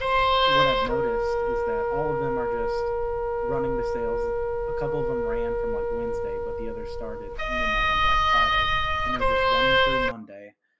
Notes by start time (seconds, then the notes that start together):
0.00 C5
0.89 A#4
7.38 D#5
9.19 C5